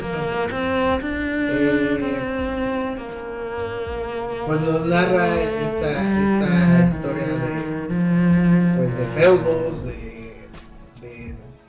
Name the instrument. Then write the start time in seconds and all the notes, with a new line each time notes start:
cello
0.00 A#3
0.51 C4
1.01 D4
2.00 C4
2.97 A#3
4.92 A3
5.97 G3
6.44 F3
6.91 D#3
7.89 F3
8.86 A#2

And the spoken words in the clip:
es Francia. Eh, pues nos narra esta, esta historia de, pues, de feudos, de, de